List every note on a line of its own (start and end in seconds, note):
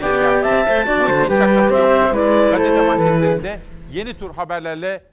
0.00 0.44 B3
0.00 0.66 G4
0.00 0.42 D5
0.00 0.42 G5
0.42 0.66 C4
0.42 0.84 E5
0.42 1.27 A5
0.66 0.86 A3
0.66 0.84 C5
0.84 1.07 D4
0.84 1.26 F#4
0.84 1.07 D5
1.07 1.28 D3
1.07 1.28 C5
1.26 1.69 G3
1.26 2.11 G4
1.26 1.70 B4
1.26 1.70 G5
1.69 2.11 C4
1.69 2.13 C5
1.69 2.14 E5
2.11 2.53 G#3
2.11 3.38 E4
2.11 2.55 B4
2.11 2.56 D5
2.55 2.97 A3
2.55 3.18 A4
2.55 2.98 C5
2.97 3.39 E3
2.97 3.40 B4
3.18 3.39 G#4